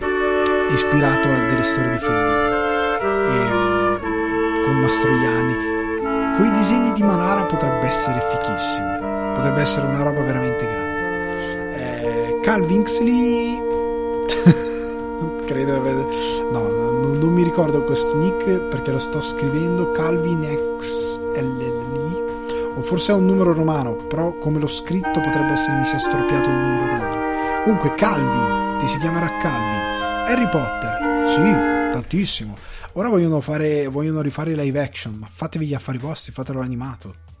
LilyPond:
<<
  \new Staff \with { instrumentName = "flute" } { \time 4/4 \tempo 4 = 60 d''4 e''4 f''4 e''8 d''8 | cis''2 a'4 d''8 e''8 | f''4 e''4 f''2~ | f''1~ |
f''1~ | f''1~ | f''4 g''4~ g''16 gis''8. ais'4 | ais''4 gis''4 f''2 | }
  \new Staff \with { instrumentName = "oboe" } { \time 4/4 a'2 d''8 c''8 ais'4 | a'2 e'4 a'4~ | a'4 ais'4 a'2 | ais'1~ |
ais'1~ | ais'1~ | ais'2~ ais'8. gis'16 g'4 | ais'4 c''2 ais'8 gis'8 | }
  \new Staff \with { instrumentName = "clarinet" } { \time 4/4 fis'4 e'4 a'4 g'8 f'8 | e'2 cis'4 d'4~ | d'1~ | d'1~ |
d'1~ | d'1~ | d'4 dis'4 f'4 dis'4~ | dis'2. d'4 | }
  \new Staff \with { instrumentName = "bassoon" } { \time 4/4 d'4 cis'4 d'4 g4 | a2~ a8 g8 f8 e8 | d4 g4 d4 f4 | ais1~ |
ais1~ | ais1~ | ais4 dis'4 d'4 dis'4 | g4 gis2 ais4 | }
>>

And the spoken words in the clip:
ispirato a delle storie di Fellini e, ehm, con Mastroianni. Quei disegni di Manara potrebbe essere fichissimo, potrebbe essere una roba veramente grande. Eh, Xley credo no, no, non mi ricordo questo nick perché lo sto scrivendo Calvin XLLI o forse è un numero romano però come l'ho scritto potrebbe essere mi si è storpiato il numero romano comunque Calvin ti si chiamerà Calvin Harry Potter sì tantissimo ora vogliono fare vogliono rifare live action ma fatevi gli affari vostri fatelo animato